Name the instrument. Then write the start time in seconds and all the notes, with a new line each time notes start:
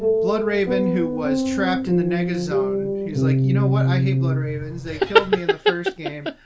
tuba
0.00 A3
0.66 B3
1.23 C4
1.87 F3
2.49 G3
3.15 C3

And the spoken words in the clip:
Blood Raven who was trapped in the Nega Zone. He's like, you know what? I hate Blood Ravens. They killed me in the first game.